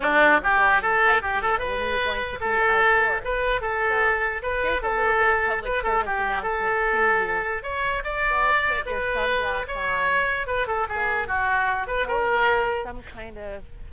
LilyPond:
\new Staff \with { instrumentName = "oboe" } { \time 4/4 \tempo 4 = 149 d'4 g'4 a'4 g'8 a'8 | b'2 a'2 | b'4 a'2 b'4 | a'2 b'8 a'8 g'4 |
a'2. cis''4 | d''2 b'2 | cis''2 b'8 a'8 gis'4 | fis'4. b'8 ais'2 | }